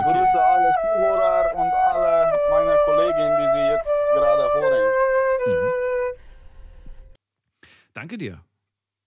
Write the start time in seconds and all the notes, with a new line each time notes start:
0.00 F#5
0.76 E5
1.54 F#5
1.93 E5
2.31 D5
3.06 E5
3.84 D5
4.61 C5
5.38 B4